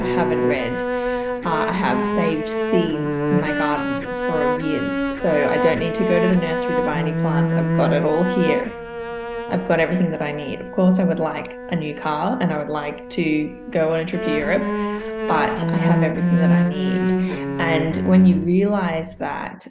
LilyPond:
\new Staff \with { instrumentName = "cello" } { \time 4/4 \tempo 4 = 104 b,4 b4. a8 gis4 | a4 d4 d'8 cis'8 b4 | cis'4 b4 a4 b4 | e2 b4 ais4~ |
ais4 b2.~ | b1~ | b8 a8 gis4 a4 e4 | f4 fis4 cis4 fis,4 | }